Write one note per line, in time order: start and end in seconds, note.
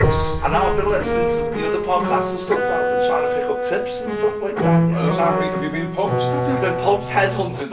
0.02 0.51 D#3
0.51 1.02 G#3
1.02 1.53 A#3
1.53 2.01 G#3
2.01 2.51 F#3
2.54 4.07 B3
4.07 4.58 G#3
4.60 5.07 E3
5.07 6.08 F#3
6.08 7.61 B2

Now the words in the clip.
This. I know I've been listening to the other podcasts and stuff. and I've been trying to pick up tips and stuff like that. You know, trying have, to, you, have you been poached? Have you? I've been post headhunted.